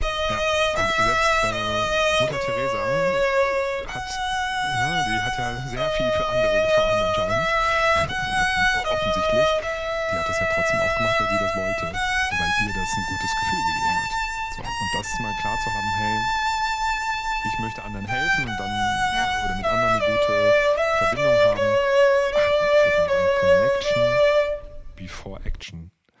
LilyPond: \new Staff \with { instrumentName = "violin" } { \time 4/4 \tempo 4 = 78 dis''4 e''4 dis''4 cis''4~ | cis''4 fis''2~ fis''8 dis''8~ | dis''4. e''4 fis''4 dis''8~ | dis''8 e''2. fis''8 |
gis''8 a''2~ a''8 ais''8 a''8~ | a''2.~ a''8 g''8 | fis''4. e''8 d''4 e''8 d''8 | cis''4 d''4 cis''4 d''4 | }